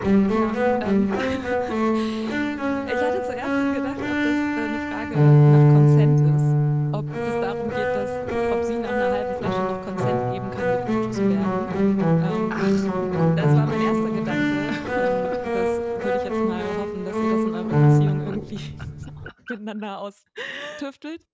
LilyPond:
\new Staff \with { instrumentName = "double bass" } { \time 4/4 \tempo 4 = 105 g8 a8 b8 g8 c'8 b8 a4 | d'8 cis'8 b4 cis'4 d'4~ | d'4 d2.~ | d8 ais4 b4 ais4 b8~ |
b8 fis4 b,4 b8 a8 g8 | fis8 g8 e8 a8 g8 fis8 e8 d8 | a4 d'4 b4 ais4 | b8 a8 gis4 a4 d4 | }